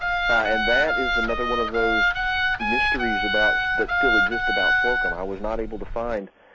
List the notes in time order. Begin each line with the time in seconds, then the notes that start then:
0.00 F5
0.44 F#5
0.87 F5
1.28 D#5
1.73 F5
2.14 F#5
2.59 G#5
2.98 F#5
3.88 F5
4.30 F#5